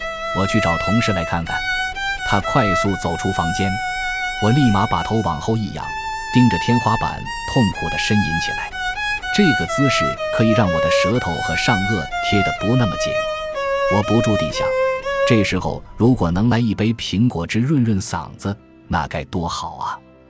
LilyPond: \new Staff \with { instrumentName = "violin" } { \time 4/4 \tempo 4 = 124 e''2. fis''4 | g''8 fis''8 e''4 fis''2~ | fis''1 | a''2. ais''4 |
gis''2 fis''8 gis''8 fis''4 | e''4 dis''4 cis''4 fis''4~ | fis''4 f''4 dis''2 | cis''4 dis''4 c''4 cis''4 | }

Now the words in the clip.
我去找同事来看看。他快速走出房间，我立马把头往后一仰，盯着天花板，痛苦地呻吟起来。这个姿势可以让我的舌头和上颚贴得不那么紧。我不住地想，这时候如果能来一杯苹果汁润润嗓子，那该多好啊！